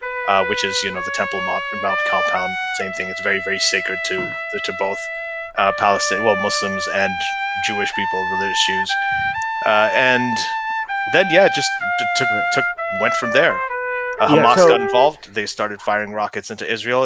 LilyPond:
\new Staff \with { instrumentName = "trumpet" } { \time 4/4 \tempo 4 = 127 b'2 cis''2 | d''4 fis''4 e''2~ | e''2.~ e''8. d''16~ | d''2~ d''8. g''4~ g''16~ |
g''8. a''2 g''4 a''16~ | a''2. g''4~ | g''4 f''2 e''4 | d''8 c''8 b'4 a'4 g'4 | }